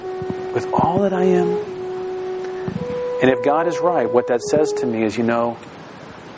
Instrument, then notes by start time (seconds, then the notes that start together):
horn
0.00 F#4
1.11 G#4
1.63 F#4
2.75 B4
4.39 G#4